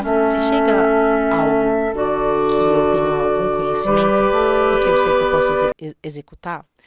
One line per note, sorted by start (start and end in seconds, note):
0.00 1.93 A3
0.00 1.90 C#4
0.00 3.85 A4
0.00 1.95 E5
1.93 3.83 D3
1.93 3.85 F#4
1.93 5.72 D5
3.83 4.31 G3
3.83 5.72 G4
3.83 5.72 B4
4.31 4.79 A3
4.81 5.72 B3